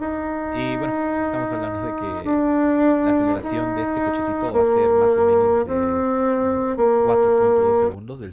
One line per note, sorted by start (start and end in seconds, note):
0.00 2.24 D#4
2.24 3.37 D4
3.43 4.52 D#4
4.52 5.66 A#3
5.67 6.77 C4
6.77 7.90 A#3